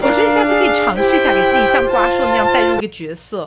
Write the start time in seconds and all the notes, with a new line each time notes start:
0.00 D4 A#4 D5 F5
0.45 G#4
0.94 E4 G4 C5 G5
1.85 F4 A5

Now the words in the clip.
我觉得你下次可以尝试一下，给自己像瓜说的那样带入一个角色。